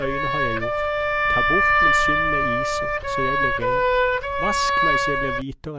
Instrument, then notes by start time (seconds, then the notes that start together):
oboe
0.00 C#5
0.60 D5
3.02 C#5
3.61 B4
4.22 C#5